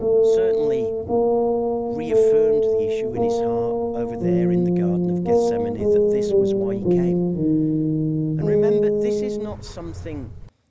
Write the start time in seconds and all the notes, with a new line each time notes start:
0.00 A3
1.08 A#3
2.08 A3
3.15 A#3
4.20 F3
5.25 A#3
5.78 G#3
6.28 G3
6.84 F3
7.34 D#3
8.41 G#3